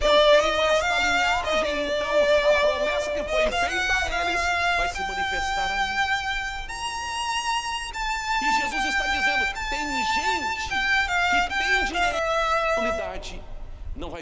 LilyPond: \new Staff \with { instrumentName = "violin" } { \time 4/4 \tempo 4 = 146 d''4 dis''4 f''4. dis''8 | d''1 | dis''8 f''8 fis''4 f''2 | g''1~ |
g''16 ais''2. a''8.~ | a''4~ a''16 g''2 a''8.~ | a''2 g''4 f''4 | g''4 f''8 e''2~ e''8 | }